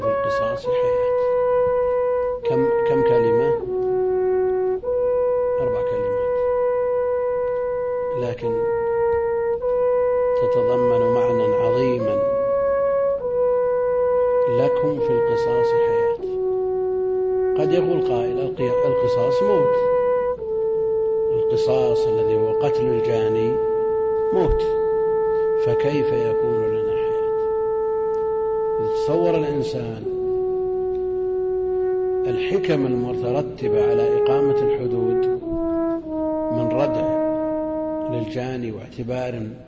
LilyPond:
\new Staff \with { instrumentName = "horn" } { \time 4/4 \tempo 4 = 50 cis''8 b'4. ais'4 fis'4 | b'2. ais'4 | b'2 cis''4 b'4~ | b'8 ais'4 fis'2 b'8~ |
b'4 a'2.~ | a'1~ | a'4 fis'2. | gis'4 fis'8 e'8 dis'2 | }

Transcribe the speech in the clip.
في القصاص حياة. كم كم كلمة؟ أربع كلمات. لكن تتضمن معنى عظيما لكم في القصاص حياة. قد يقول قائل القصاص موت. القصاص الذي هو قتل الجاني موت. فكيف يكون لنا حياة؟ إذا تصور الإنسان الحكم المترتبة على إقامة الحدود من ردع للجاني واعتبار